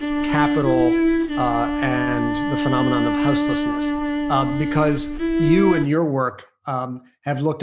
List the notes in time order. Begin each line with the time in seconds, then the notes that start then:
0.00 D4
0.64 E4
1.28 D4
5.19 E4